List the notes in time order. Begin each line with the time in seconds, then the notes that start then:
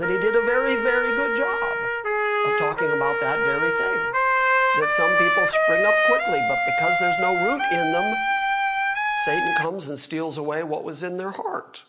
0.02 A#4
2.04 G#4
2.77 A#4
4.13 C5
4.81 D5
5.52 D#5
6.19 F5
7.58 G5
8.95 G#5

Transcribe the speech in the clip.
And he did a very, very good job of talking about that very thing. That some people spring up quickly, but because there's no root in them, Satan comes and steals away what was in their heart.